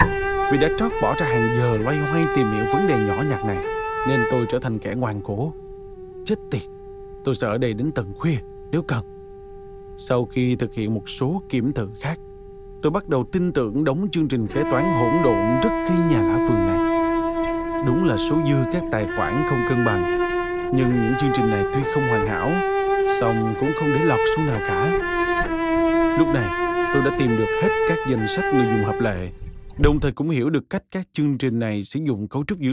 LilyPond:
\new Staff \with { instrumentName = "cello" } { \time 4/4 \tempo 4 = 66 g'4 a'4 g'2 | a'4 g'2.~ | g'1~ | g'1 |
e'1~ | e'4 f'2 g'4 | a'8 g'4. a'4 g'8 f'8 | e'4 f'4 a'4 g'4 | }